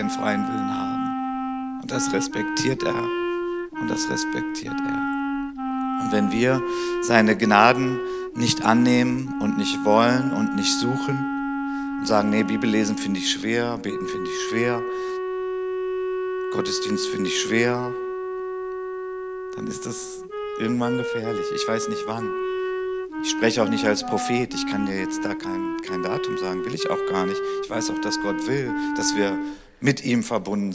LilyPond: \new Staff \with { instrumentName = "clarinet" } { \time 4/4 \tempo 4 = 65 c'2 cis'8 dis'8 f'4 | dis'4 cis'4 c'4 f'4 | fis'4 dis'4 cis'2~ | cis'2. fis'4~ |
fis'1~ | fis'2 gis'8 ais'8 gis'4 | fis'4 dis'8 cis'8 b8 cis'8 dis'8 e'8 | fis'4 g'4 dis'4 d'4 | }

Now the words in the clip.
einen freien Willen haben. Und das respektiert er und das respektiert er. Und wenn wir seine Gnaden nicht annehmen und nicht wollen und nicht suchen und sagen, nee, Bibel lesen finde ich schwer, beten finde ich schwer, Gottesdienst finde ich schwer, dann ist das irgendwann gefährlich. Ich weiß nicht wann. Ich spreche auch nicht als Prophet. Ich kann dir jetzt da kein, kein Datum sagen, will ich auch gar nicht. Ich weiß auch, dass Gott will, dass wir mit ihm verbunden